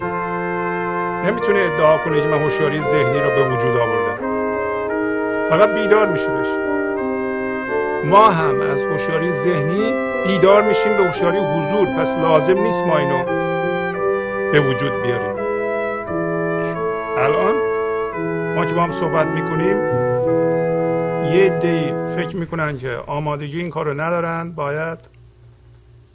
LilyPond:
<<
  \new Staff \with { instrumentName = "trumpet" } { \time 4/4 \tempo 4 = 86 c''2 d''4 dis''4 | f''8 dis''8 d''4 c''4 ais'4~ | ais'2 c''2 | d''2 e''4 f''4 |
g''2 a''4 g''4 | d''2 e''4 d''4 | cis''2 b'4 a'4~ | a'4 gis'2. | }
  \new Staff \with { instrumentName = "horn" } { \time 4/4 a'2 ais'2 | c''4 ais'4 gis'2 | g'2. fis'4 | b'2 c''2 |
d''4 c''2. | b'2. gis'4 | a'2 gis'4 fis'4~ | fis'4 e'2. | }
  \new Staff \with { instrumentName = "trombone" } { \time 4/4 f'2. g'4 | f'2 dis'2~ | dis'2. d'8 c'8 | g'2. a'4 |
d'4 e'4 f'4 g'4~ | g'4. fis'8 e'2~ | e'2. cis'4 | b1 | }
  \new Staff \with { instrumentName = "tuba" } { \time 4/4 f2 ais4 a8 g8 | a4 ais4 c'8 cis'8 dis'4~ | dis'4. d'8 c'4 a4 | g2 c'8 b8 a4 |
g4 c'4 f4 e8 f8 | g2 gis4 e4 | a2 e4 fis8 e8 | dis8 b,8 e2. | }
>>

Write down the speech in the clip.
نمی‌تونه ادعا کنه که من هوشیاری ذهنی رو به وجود آوردم. فقط بیدار میشه بشه ما هم از هوشیاری ذهنی بیدار میشیم به هوشیاری حضور. پس لازم نیست ما اینو به وجود بیاریم. الان ما که با هم صحبت می‌کنیم یه دی فکر می‌کنن که آمادگی این کار رو ندارن باید